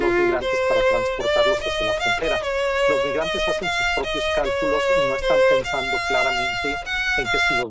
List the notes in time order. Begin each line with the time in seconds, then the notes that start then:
0.00 F4
0.41 C5
1.20 D5
1.60 D#5
1.99 F5
2.23 D#5
2.42 C#5
3.21 D#5
3.62 F5
4.03 D#5
4.44 C#5
5.21 C5
5.64 F5
6.85 F#5
7.25 F5